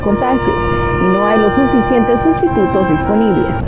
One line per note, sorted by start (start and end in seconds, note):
0.00 2.42 A#3
0.00 2.43 F4
0.00 2.40 D5
0.00 1.24 A#5
1.24 3.60 G5
2.43 3.60 C4
2.43 3.60 E4
2.43 3.04 C5
3.04 3.60 A#4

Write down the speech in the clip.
contagios y no hay los suficientes sustitutos disponibles.